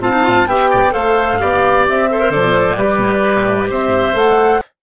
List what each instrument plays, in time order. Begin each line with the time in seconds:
0.00 bassoon C4, clarinet F4, oboe F5, flute A5
0.11 clarinet D#4
0.22 clarinet F4
0.46 bassoon B3, clarinet G4, oboe E5, flute G5
0.70 oboe D5
0.90 bassoon A3, clarinet A4, oboe C5, flute F5
1.38 bassoon B3, clarinet G4, oboe D5
1.88 bassoon C4, flute E5
2.10 clarinet A4, oboe C5
2.20 clarinet A#4
2.30 bassoon F3, clarinet A4, flute D5
2.76 bassoon G3, clarinet G4, oboe B4
3.69 bassoon C4, oboe C5, flute E5
4.13 bassoon A3, clarinet A4, flute F#5